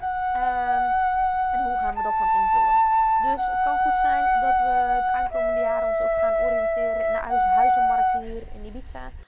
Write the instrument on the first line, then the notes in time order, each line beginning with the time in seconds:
flute
0.00 F#5
1.94 A5
3.35 F#5
5.30 E5
7.26 F#5